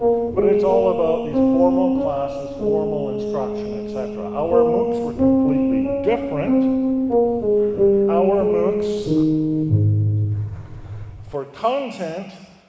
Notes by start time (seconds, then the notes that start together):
0.00 A#3
0.36 G#3
0.67 A#3
1.33 C4
1.96 C#4
2.59 G#3
4.49 A#3
5.18 C4
5.83 C#4
6.46 C4
7.09 A#3
7.41 G#3
7.77 G3
8.38 G#3
9.06 D#3
9.69 G#2